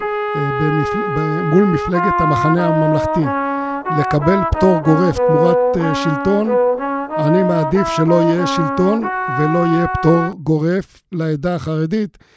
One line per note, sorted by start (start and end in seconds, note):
0.00 1.92 G#4
1.93 2.57 F4
2.57 3.22 D#4
3.23 3.85 C#4
3.85 4.17 F#4
4.20 4.52 E4
4.53 4.83 D#4
4.83 5.14 C#4
5.14 5.79 B3
5.80 6.45 C#4
6.45 6.77 B3
6.77 7.09 C#4
7.09 7.74 D#4
7.75 8.06 E4
8.06 8.37 D#4
8.37 9.01 C#4
9.02 10.31 F#4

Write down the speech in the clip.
אה, במפל... מול מפלגת המחנה הממלכתי לקבל פטור גורף תמורת אה, שלטון, אני מעדיף שלא יהיה שלטון ולא יהיה פטור גורף לעדה החרדית,